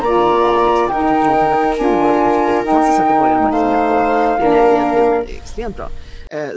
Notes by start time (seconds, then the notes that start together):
0.00 A#3 F4 D5 A#5
0.87 D#4 A#4 G5
1.77 D4 F4 G#5
2.64 D#4 G5
3.50 A3 C5 F5
4.38 A#3 D4 A#4